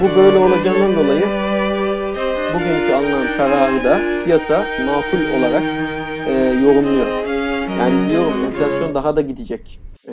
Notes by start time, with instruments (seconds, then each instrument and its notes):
0.00 cello D3, viola D4, violin F#4 D5
0.42 cello G3, violin G4 B4
0.64 violin A4 C#5
0.85 viola G4, violin B4 D5
2.14 cello C4, violin C5 D#5
2.35 cello D4
2.55 viola F4, violin A#4 F5
2.99 viola D#4, cello D#4, violin G5
3.20 cello D4
3.38 cello C4, violin C5 G#5
3.84 cello D4, viola F4, violin A#4
4.26 viola D#4, cello D#4, violin G5
5.12 cello D#3
6.41 cello D#4
6.82 cello C4, violin G#4 D#5
7.23 viola C#4, cello C#4, violin F5
7.67 cello F#3, violin A#4 D#5
8.09 cello G#3, viola C4, violin G#4
8.30 violin F#4
8.49 cello C#3, viola G#3, violin F4 C#5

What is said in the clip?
bu böyle olacağından dolayı bugünkü alınan kararı da piyasa makul olarak e, yorumluyor. Yani diyorum enflasyon daha da gidecek. E,